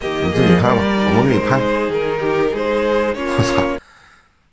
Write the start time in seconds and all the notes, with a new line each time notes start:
0.01 D#3 A#3 G4 D#5
0.32 F3 G#4
0.62 G3 A#4 D5
0.96 D#4
1.26 G#3 C5
1.57 G#4
1.88 D#3 A#4
2.19 G4
2.51 G#3 G#4 C5
3.14 A#3 C#4 F4 C#5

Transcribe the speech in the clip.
你自己开吧，我们给你拍。我操！